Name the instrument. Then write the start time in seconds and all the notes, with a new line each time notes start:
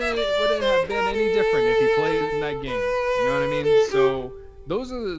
violin
0.00 E5
0.16 D5
0.60 C5
0.90 A#4
1.13 A4
2.66 B4
3.63 A4
3.91 G4